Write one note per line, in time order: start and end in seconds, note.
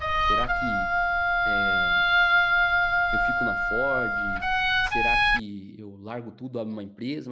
0.00 0.47 D#5
0.47 4.40 F5
4.40 4.90 F#5
4.90 5.39 G#5